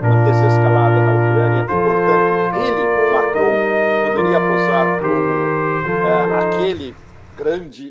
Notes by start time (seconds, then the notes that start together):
0.00 A#2 D4 F4 A#4
1.67 F3 F4 A4 C5
2.51 A#3 A#4 D5
2.95 A3
3.33 G3 D#4 D#5
4.15 F3 F4 D5
5.00 D#3 G4 C5
5.84 F3 F4 A4
6.29 D#4